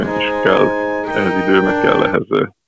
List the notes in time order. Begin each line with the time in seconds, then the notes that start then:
0.00 G#3 D#4 C5 G#5
1.06 D#4 A#4 G5
1.60 D4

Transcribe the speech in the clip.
és kell ehhez idő, meg kell ehhez,